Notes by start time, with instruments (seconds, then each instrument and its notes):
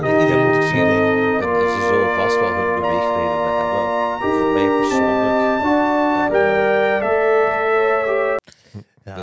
0.00 tuba D#3, trombone D#4, horn G4, trumpet D#5
0.73 tuba C4, horn A4
1.41 tuba A#3, trombone F4, horn A#4, trumpet D5
2.79 horn D5, trumpet A#5
4.20 tuba D#4, trombone G4, horn A#4
4.54 tuba D4
4.90 tuba C4, horn D#5, trumpet A5
5.60 tuba D4, trombone F#4, horn D5
6.30 tuba G3, trombone A#4, trumpet G5
7.00 tuba A3, trombone A4, trumpet E5
7.73 horn C#5
8.06 trombone G4